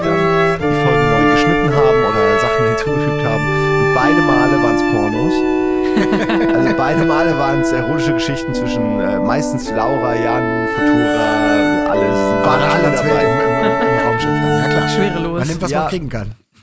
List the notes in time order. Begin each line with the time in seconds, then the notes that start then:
0.00 E3 G4 C#5 E5
0.59 D3 A4 D5 F5
1.15 D4
1.70 A3 C#5 E5
2.85 D3 D5 A5
3.43 G4
3.99 D4 F4
5.12 D#4 F#4 B4
6.20 E4 G5
8.51 B3 D4
9.64 C#4 E4 A4
10.75 D4 F#5
11.91 G3 B4 E5
13.01 A3 C#4 A4
14.15 D3 A3 F#5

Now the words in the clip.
dann die Folgen neu geschnitten haben oder Sachen hinzugefügt haben. Und beide Male waren es Pornos. also beide Male waren es erotische Geschichten zwischen äh, meistens Laura, Jan, Futura, alle, sie sind, waren alle dabei. Im, im, im Raumschiff dann, ja klar. Schwerelos. Man nimmt, was ja. man kriegen kann.